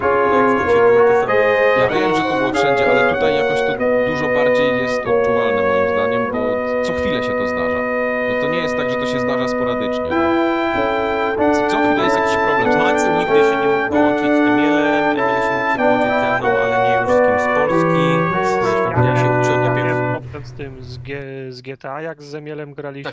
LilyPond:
<<
  \new Staff \with { instrumentName = "trumpet" } { \time 4/4 \tempo 4 = 95 cis''2 dis''4 fis''4 | f''4 fis''4 dis''2 | cis''2 dis''2~ | dis''1 |
g''2 fis''8 g''8 a''4 | fis''8 g''4. fis''4. g''8 | a''4 g''4 fis''4 d''4 | cis''2 b'2 | }
  \new Staff \with { instrumentName = "horn" } { \time 4/4 gis'4 ais'4 c''4 ais'8 c''8 | cis''2 b'2 | cis''2 b'2~ | b'1~ |
b'4 a'2.~ | a'1~ | a'4 d''4 cis''4 b'4~ | b'4 ais'4 fis'2 | }
  \new Staff \with { instrumentName = "trombone" } { \time 4/4 f'4. fis'8 gis'4 fis'4 | gis'4 fis'2.~ | fis'1~ | fis'1 |
e'2 d'4 e'4 | d'4 cis'4 d'2 | e'4 d'8 e'8 fis'2 | g'4 fis'8 e'8 d'2 | }
  \new Staff \with { instrumentName = "tuba" } { \time 4/4 cis'8 c'8 ais4 gis4 dis'4 | cis'8 b8 ais4 b2 | ais2 b2~ | b1 |
e'4 cis'4 d'4 cis'4 | b4 a4 d'2 | cis'4 b4 ais4 b4 | e4 fis4 b,2 | }
>>